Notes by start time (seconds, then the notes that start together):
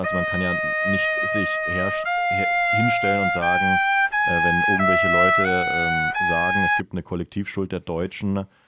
0.02 D#5
2.05 F5
3.41 G5
4.11 G#5
4.79 E5
5.45 F#5
6.14 G#5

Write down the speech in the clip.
Also man kann ja nicht sich hinstellen und sagen, äh, wenn irgendwelche Leute ähm, sagen, es gibt eine Kollektivschuld der Deutschen,